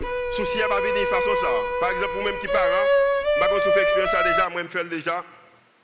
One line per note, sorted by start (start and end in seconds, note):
0.02 2.45 B4
2.46 3.24 C#5
3.24 4.04 D5
4.04 4.45 E5